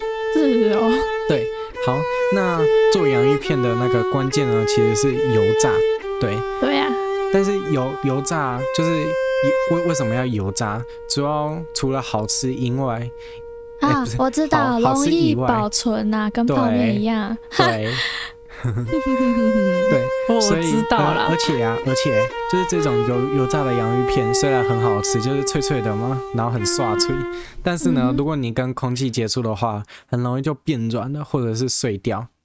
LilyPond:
\new Staff \with { instrumentName = "violin" } { \time 4/4 \tempo 4 = 70 a'2 b'4 a'8 gis'8 | fis'4 gis'4 a'4 g'4~ | g'2 c''2 | ais'1~ |
ais'1~ | ais'2 c''2 | ais'4. c''8 ais'8 gis'8 g'4~ | g'2. f'4 | }